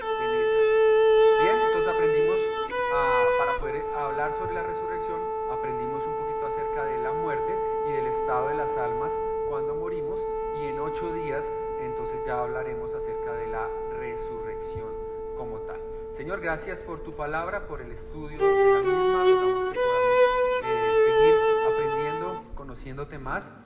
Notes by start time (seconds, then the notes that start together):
0.00 A4
2.70 B4
3.60 A4
18.39 G4
18.83 F#4
19.75 B4
20.61 A4